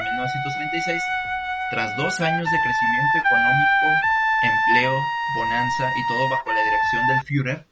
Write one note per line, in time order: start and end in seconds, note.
0.00 2.20 F#5
2.20 2.40 G5
2.44 3.23 A5
3.23 4.02 G5
4.02 4.82 A5
4.82 6.42 A#5
6.45 7.21 A5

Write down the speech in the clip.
1936, tras dos años de crecimiento económico, empleo, bonanza y todo bajo la dirección del Führer